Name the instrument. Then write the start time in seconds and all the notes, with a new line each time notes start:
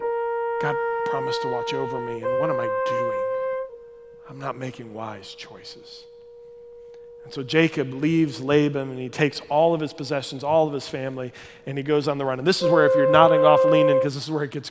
horn
0.00 A#4
2.22 C5
3.69 A#4
12.60 C5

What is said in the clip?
God promised to watch over me. And what am I doing? I'm not making wise choices. And so Jacob leaves Laban and he takes all of his possessions, all of his family, and he goes on the run. And this is where, if you're nodding off, leaning, because this is where it gets